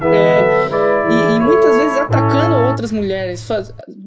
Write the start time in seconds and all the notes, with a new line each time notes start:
0.00 E3 B3 G#4 E5
0.34 F#3 A4
0.68 G#3 E4 B4 D5
1.03 E3 G#4
1.39 A3 A4 C#5
2.08 A2 C#4 E4 A4